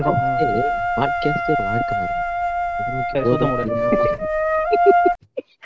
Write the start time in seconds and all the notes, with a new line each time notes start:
0.00 F5
3.17 D#5
3.67 D5
4.18 D#5
4.65 F5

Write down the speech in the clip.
இருக்கோம். பாட்காஸ்ட் ஒரு வாழ்க்கை மாதிரி தான் எதை நோக்கி. தெரியாம